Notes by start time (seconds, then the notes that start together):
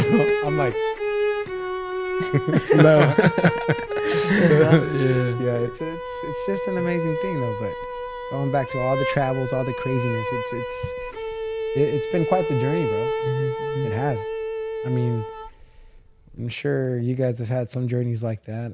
0.00 G#4
0.46 F#4
0.72 A4
0.97 G#4
1.47 F#4
2.67 G#4
2.94 A#4
3.87 G#4
4.37 F#4
5.78 B4
8.68 C5
9.19 B4
11.14 A4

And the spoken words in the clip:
I'm like, No. yeah, yeah. It's it's it's just an amazing thing though. But going back to all the travels, all the craziness, it's it's it, it's been quite the journey, bro. Mhm. It has. I mean, I'm sure you guys have had some journeys like that.